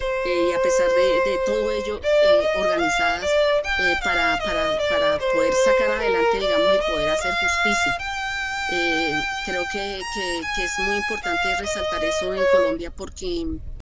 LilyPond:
\new Staff \with { instrumentName = "violin" } { \time 4/4 \tempo 4 = 150 c''1~ | c''4 d''4 dis''4 f''4 | d''4 g''4 f''4 dis''4 | d''4 c''2 ais'4 |
d''4 dis''4 f''2 | g''1~ | g''4 ais''4 gis''2 | f''4 dis''2 cis''4 | }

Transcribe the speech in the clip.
Eh, y a pesar de, todo ello, eh, organizadas para, para, para, poder sacar adelante, digamos, y poder hacer justicia. creo que, que, que, es muy importante resaltar eso en Colombia porque